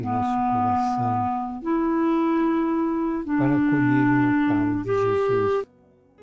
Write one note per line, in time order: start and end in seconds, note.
0.00 1.62 B3
1.62 3.24 E4
3.24 4.84 D4
4.84 5.64 G4